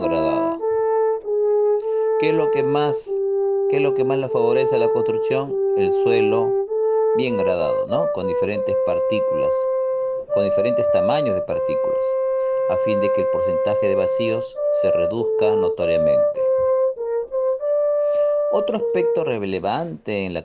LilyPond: \new Staff \with { instrumentName = "horn" } { \time 4/4 \tempo 4 = 99 e'4 a'4 gis'4 a'4~ | a'4 g'2 a'4~ | a'4 g'2 a'4 | b'8 c''8 d''8 b'8 c''2~ |
c''4 d''2 c''4~ | c''1 | d''4 a'4 d''4 c''4 | ais'8 c''8 d''2 ais'4 | }